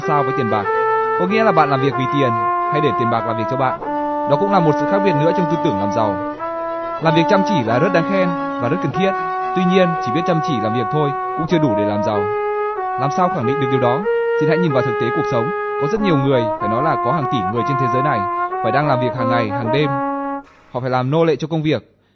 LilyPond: \new Staff \with { instrumentName = "trombone" } { \time 4/4 \tempo 4 = 94 g'4 a'4 g'4 f'4~ | f'4 e'4 d'2~ | d'2 e'4 d'4 | cis'2 fis'2~ |
fis'2 dis'4 gis'4 | fis'4 gis'4 ais'4 gis'4~ | gis'4 cis'8 dis'8 f'4 fis'8 f'8~ | f'4 fis'8 dis'8 c'8 cis'16 dis'16 cis'4 | }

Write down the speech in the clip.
sao với tiền bạc. Có nghĩa là bạn làm việc vì tiền hay để tiền bạc làm việc cho bạn. Đó cũng là một sự khác biệt nữa trong tư tưởng làm giàu. Làm việc chăm chỉ là rất đáng khen và rất cần thiết. Tuy nhiên, chỉ biết chăm chỉ làm việc thôi cũng chưa đủ để làm giàu. Làm sao khẳng định được điều đó? Xin hãy nhìn vào thực tế cuộc sống. Có rất nhiều người, phải nói là có hàng tỷ người trên thế giới này, phải đang làm việc hàng ngày, hàng đêm. Họ phải làm nô lệ cho công việc.